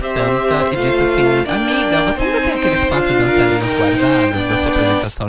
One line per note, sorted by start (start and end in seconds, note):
0.00 0.73 C4
0.00 0.72 G4
0.00 1.44 C5
0.00 0.74 E5
0.74 1.44 A3
0.74 1.45 F4
0.74 1.46 F5
1.44 2.16 A#3
1.44 2.18 D4
1.44 2.15 D5
1.44 2.19 G5
2.15 2.88 C4
2.15 2.90 D#4
2.15 3.23 C5
2.15 2.55 G#5
2.55 2.90 G5
2.90 3.60 D4
2.90 3.59 F4
2.90 3.62 F5
3.26 3.96 A#4
3.59 4.31 D#4
3.59 4.33 D#4
3.59 5.04 G5
3.96 4.32 C5
4.33 5.04 B3
4.33 5.04 D4
4.33 5.04 D5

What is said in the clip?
Tamta e disse assim: Amiga, você ainda tem aqueles quatro dançarinos guardados da sua apresentação